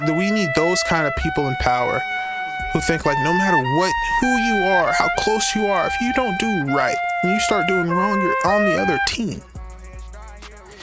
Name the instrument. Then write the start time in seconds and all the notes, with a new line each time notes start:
trumpet
0.00 E5
1.20 F#5
3.03 A5
3.63 A#5
4.22 G5
4.85 F5
5.15 G5
6.67 F5
7.88 C5
8.47 D#5
8.77 G5